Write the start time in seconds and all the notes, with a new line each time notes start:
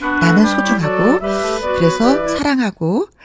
0.00 B3 D4 F#4 B4
0.19 A3
0.41 G3 G4
0.60 E4 C#5
0.79 F#3 F#4 A4 D5
1.20 G3 G4 B4 E5
1.42 A3
1.61 B3 F#4 D5
1.79 C#5
2.00 E3 G4 D5
2.23 E4